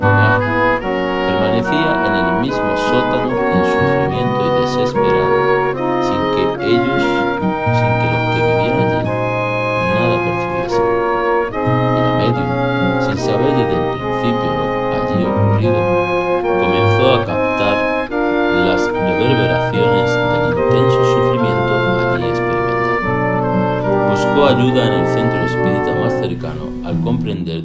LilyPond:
<<
  \new Staff \with { instrumentName = "oboe" } { \time 4/4 \tempo 4 = 73 fis'8 gis'8 ais'4 fis'4 b'4 | cis''4 dis''4 cis''4 dis''4 | f''4 g''2 gis''4~ | gis''4 cis''4 dis''4 f''4 |
dis''2. gis''4 | g''4 gis''4 f''4 g''4 | f''4 dis''4 f''4 d''4~ | d''8 c''8 ais'4 a'2 | }
  \new Staff \with { instrumentName = "saxophone" } { \time 4/4 d'8 e'8 fis'4 ais'4 gis'4 | fis'2 ais'4 dis'4 | f'8 ais'2~ ais'8 c''4~ | c''4 ais'4 gis'2 |
g'4 gis'4. ais'8 c''4 | cis''4 c''4 ais'2~ | ais'4 c''2 ais'4 | a'4 g'2 fis'4 | }
  \new Staff \with { instrumentName = "horn" } { \time 4/4 b4 cis'4 e'4 dis'4 | cis'4 b4 fis'4 f'8 gis'8 | f'4 dis'2. | f'2 dis'4 cis'8 c'8 |
ais4 c'2 f'4~ | f'4 dis'4 f'4 dis'4 | d'4 g'4 f'2 | d'2 dis'4 d'8 c'8 | }
  \new Staff \with { instrumentName = "bassoon" } { \time 4/4 b4 fis2 gis4 | ais4 b4 ais4 c'4 | cis'4 dis'4 dis4 gis4 | f4 ais4 c'4 cis'4 |
dis'4 gis4. g8 f4 | ais4 c'4 d'4 dis'4 | ais2 a4 ais4 | fis4 g4 c4 d4 | }
>>